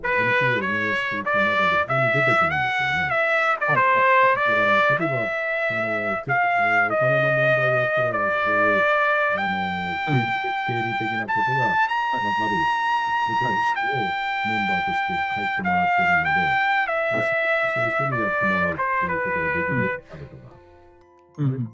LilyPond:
\new Staff \with { instrumentName = "trumpet" } { \time 4/4 \tempo 4 = 96 b'4 cis''4 d''4 e''4 | fis''4 e''8. d''16 c''4 d''4 | e''2 f''4 dis''4~ | dis''4 d''2 g''4~ |
g''2 a''4 ais''4~ | ais''2 g''2~ | g''4 f''4 g''4 e''4~ | e''4 d''4 c''8 b'4. | }